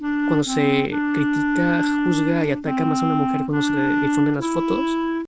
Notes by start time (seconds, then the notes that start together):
0.00 D4
0.44 C4
0.89 D4
2.63 C4
3.49 D4
4.38 E4